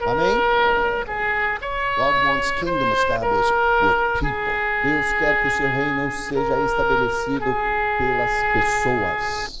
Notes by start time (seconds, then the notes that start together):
0.00 A#4
1.07 G#4
1.61 C#5
2.65 C5
3.21 A#4
4.22 G#4
6.34 A#4
7.40 G#4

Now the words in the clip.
Amém? God wants kingdom established with people. Deus quer que o seu reino seja estabelecido pelas pessoas.